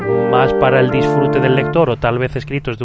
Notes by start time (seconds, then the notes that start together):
0.00 G3 A#3 D4 G4
0.88 D3 A3 F4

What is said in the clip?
más para el disfrute del lector o tal vez escritos de